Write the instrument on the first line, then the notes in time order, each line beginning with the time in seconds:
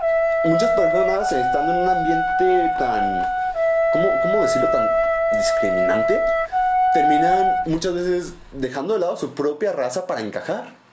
flute
0.00 E5
1.18 F#5
3.53 E5
6.49 F#5